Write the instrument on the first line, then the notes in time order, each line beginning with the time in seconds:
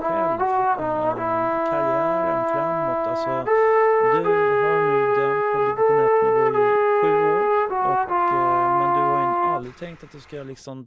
trombone
0.00 E4
0.38 F#4
0.77 D#4
1.16 E4
3.45 A4
4.24 G#4
5.77 A4
6.53 G#4
7.69 F#4
8.08 F4